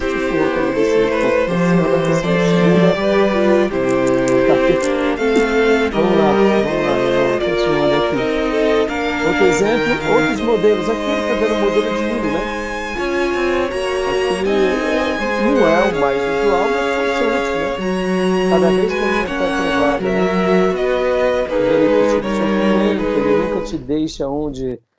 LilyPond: <<
  \new Staff \with { instrumentName = "violin" } { \time 4/4 \tempo 4 = 81 c''2. d''4~ | d''4 c''2 f''4 | dis''2 d''4 dis''4 | f''4 g''8 f''8 dis''2~ |
dis''8 gis''2 ais''4 gis''8~ | gis''4 fis''8 f''2~ f''8 | ais''4. gis''8 fis''4 e''4 | dis''4 b'4 cis''4 b'4 | }
  \new Staff \with { instrumentName = "violin" } { \time 4/4 g'4 a'8 b'8 c''2 | b'4 g'2 a'4 | ais'4 c''4 ais'4. a'8 | ais'2 c''2~ |
c''4. cis''2 dis''8~ | dis''8 c''4 cis''2~ cis''8~ | cis''4. b'8 cis''4 ais'4 | b'4 dis'4 ais'4 gis'4 | }
  \new Staff \with { instrumentName = "viola" } { \time 4/4 e'2 g'4 a'4 | g'8 f'8 e'4. d'8 c'4 | g'4 f'2 dis'4 | d'4 dis'2.~ |
dis'4. f'4 fis'4 dis'8~ | dis'8 gis'2.~ gis'8 | fis'2 cis'4 fis'4~ | fis'4 gis'4 dis'2 | }
  \new Staff \with { instrumentName = "cello" } { \time 4/4 c'8 b8 a4 f8 e8 f4 | g4 c4 c'8 ais8 a4 | g4 a4 ais4 c'4 | ais4 dis4 gis2~ |
gis4. cis'8 c'8 ais4 c'8~ | c'8 gis4 cis'2~ cis'8 | fis4. gis8 ais4 fis4 | b4 ais8 gis8 g4 gis4 | }
>>